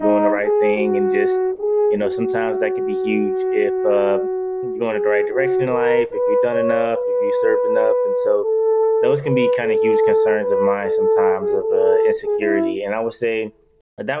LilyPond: \new Staff \with { instrumentName = "horn" } { \time 4/4 \tempo 4 = 150 dis'4 gis'4 fis'2 | gis'4 fis'2.~ | fis'1~ | fis'16 gis'4 fis'4 ais'4 b'8.~ |
b'16 cis''4 b'2~ b'8.~ | b'4 a'2 b'4 | a'2 b'4 a'4~ | a'8 gis'8 a'4. gis'8 e'4 | }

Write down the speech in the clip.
doing the right thing, and just you know, sometimes that could be huge if uh, you're going in the right direction in life, if you've done enough, if you served enough, and so those can be kind of huge concerns of mine sometimes of uh, insecurity. And I would say that